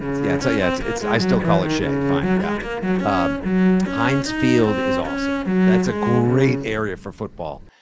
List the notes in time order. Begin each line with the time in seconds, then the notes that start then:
0.00 C#3
0.41 C#4
0.60 C4
0.81 A#3
1.00 G#3
1.19 F#3
1.43 E3
1.62 D#3
1.82 C#3
2.22 F#3
2.40 G#3
2.61 A#3
2.82 F#3
2.99 C#4
3.44 F#3
3.86 C#4
4.25 D#4
4.64 C4
5.05 C#4
5.45 F#3
5.85 G#3
6.26 C#3